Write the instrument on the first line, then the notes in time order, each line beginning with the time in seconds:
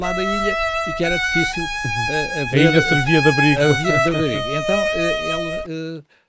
violin
0.03 E5
1.02 F#5
1.53 G#5
2.56 F#5
3.06 G#5
3.59 F#5
3.84 E5
4.11 D#5